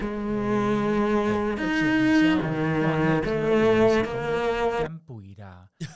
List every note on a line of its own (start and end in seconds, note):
0.00 1.57 G#3
1.57 2.38 D#4
2.41 3.22 D#3
3.24 4.04 A3
4.04 4.85 A#3